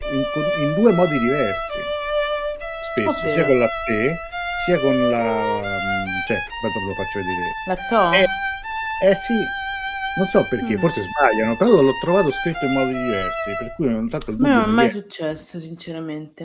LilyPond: \new Staff \with { instrumentName = "violin" } { \time 4/4 \tempo 4 = 139 d''2 e''2 | d''2 e''2~ | e''2 f''4 d''4 | ais'4 f''4 g''8 gis''8 ais''4 |
a''2 g''2 | a''4 g''2.~ | g''4 a''2 ais''4 | a''8 g''8 f''4 e''2 | }